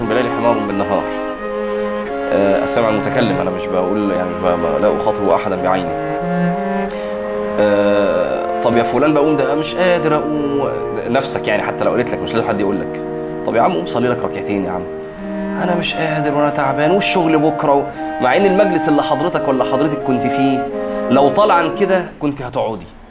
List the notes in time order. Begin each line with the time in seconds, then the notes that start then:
0.00 C#4 F4 G#4 C#5
0.68 C4 D#4 D#5
1.37 G#3 G#4 C5
2.06 C#4 C#5 F5
2.77 C#3
3.45 G#3 C5 D#5
5.52 C#3 C#5 F5
5.86 D#3
6.20 F3
6.54 G3
6.90 G#3 C5 D#5
8.26 A3 F4 F5
8.98 A#3 A#4 D5
9.62 A#3 F4
10.33 A#2 G#4
11.04 D#3 F#4 D#5
13.81 G4
15.17 G3 D#4 A#4
15.86 A#3 D4 F5
17.92 D#4 G5
19.29 C4 G#4 D#5
19.99 C#4 F5
20.67 G#3 C4 D#5
21.04 F#4
21.37 A#3 C#4 F4 C#5
21.73 G#3 F4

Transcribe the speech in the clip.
بالليل حمار بالنهار آه، السمع المتكلم أنا مش بقول يعني مش بقى لا أخاطب أحدا بعينه آه، طب يا فلان بقوم ده مش قادر أقوم. نفسك يعني حتى لو قلت لك مش لازم حد يقول لك طب يا عم قوم صلي لك ركعتين يا عم أنا مش قادر وأنا تعبان والشغل بكرة. مع إن المجلس اللي حضرتك ولا حضرتك كنت فيه لو طال عن كده كنت هتقعدي